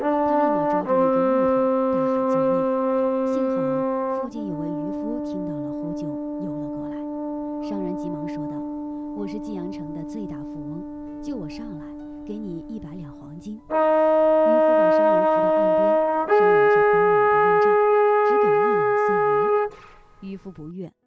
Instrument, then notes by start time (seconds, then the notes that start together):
trombone
0.00 D4
0.85 C4
4.28 D4
13.70 D#4
16.27 G#4